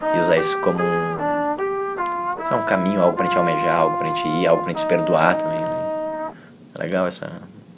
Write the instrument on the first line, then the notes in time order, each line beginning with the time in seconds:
trombone
0.01 D#4
0.36 G4
0.78 G#4
1.19 D4
1.58 G4
1.97 F4
2.38 E4
3.16 F4
4.74 D#4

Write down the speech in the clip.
E usar isso como um... Sabe, um caminho, algo pra gente almejar, algo pra gente ir, algo pra gente se perdoar também, né? É legal essa...